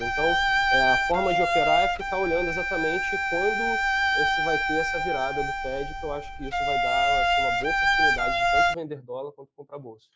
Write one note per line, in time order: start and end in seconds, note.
0.00 1.13 G5
1.14 1.99 F5
1.99 6.50 G5
6.50 7.64 F5
7.64 8.18 G5
8.18 8.74 F5